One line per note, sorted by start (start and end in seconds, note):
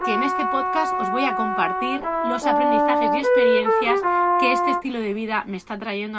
0.00 2.01 F#4
2.03 2.42 E4
2.42 3.22 D4
3.22 3.62 B4
3.64 3.84 A4
3.85 4.03 G4
4.03 4.83 F4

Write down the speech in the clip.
que en este podcast os voy a compartir los aprendizajes y experiencias que este estilo de vida me está trayendo